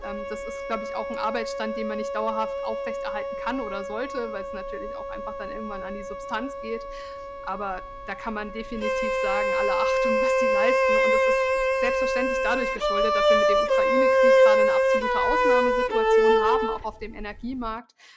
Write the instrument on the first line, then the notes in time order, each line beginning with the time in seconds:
violin
0.00 C#5
8.80 C5
12.80 D5
13.68 C5
15.00 B4
15.90 A4